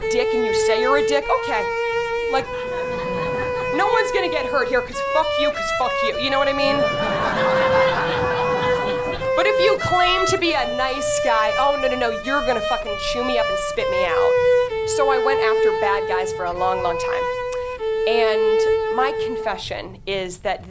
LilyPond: \new Staff \with { instrumentName = "violin" } { \time 4/4 \tempo 4 = 98 a'2 ais'2 | b'1 | cis''8 d''8 e''8 cis''8 d''2 | c''4 b'2 c''4 |
e''4 d''2. | dis''4 d''4. c''8 b'4 | a'2. b'4~ | b'4 a'2. | }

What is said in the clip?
dick and you say you're a dick, okay. Like no one's gonna get hurt here because fuck you, because fuck you. You know what I mean? but if you claim to be a nice guy, oh no, no, no, you're gonna fucking chew me up and spit me out. So I went after bad guys for a long, long time. And my confession is that